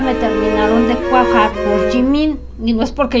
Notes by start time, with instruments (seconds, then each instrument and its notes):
0.00 cello C4, viola D#4, violin A4 D#5
0.98 cello A#3, viola F4, violin A#4 C#5
1.50 cello G#3, viola F#4, violin C5 D#5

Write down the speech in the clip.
me terminaron de cuajar por Jimin. Y no es porque